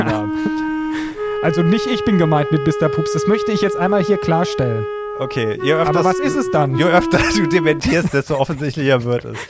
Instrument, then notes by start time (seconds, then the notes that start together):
clarinet
0.00 D#4
1.14 G#4
5.57 F#4
6.69 E4